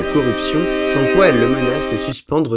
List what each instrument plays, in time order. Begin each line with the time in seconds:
0.00 cello C4, viola D#4, violin G4 D#5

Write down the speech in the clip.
corruption, sans quoi elle le menace de suspendre